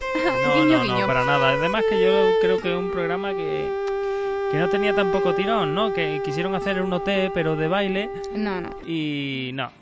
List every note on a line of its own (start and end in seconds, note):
0.00 0.89 C5
0.89 1.75 B4
1.75 2.62 A4
2.62 8.80 G4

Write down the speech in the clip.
No, guiño, no, guiño. no, para nada. Además que yo creo que es un programa que, que no tenía tan poco tirón, ¿no? Que quisieron hacer un OT, pero de baile, No, no. y no.